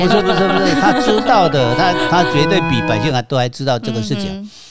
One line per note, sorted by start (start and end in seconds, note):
0.00 0.78 A#3
0.00 0.41 F#4
0.00 1.58 F#4
0.00 0.79 C#5
0.41 0.78 C#4
0.78 1.17 B3
0.78 1.56 B3
0.78 1.16 D#5
1.16 1.56 C#4
1.16 1.55 E5
1.56 2.33 B2
1.56 2.33 D#4
1.56 3.12 B4
1.56 2.34 F#5
2.33 3.12 E3
2.33 2.72 E4
2.33 3.12 G#5
2.76 3.12 D#4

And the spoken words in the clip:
不是不是不是，他知道的，他他绝对比百姓还都还知道这个事情。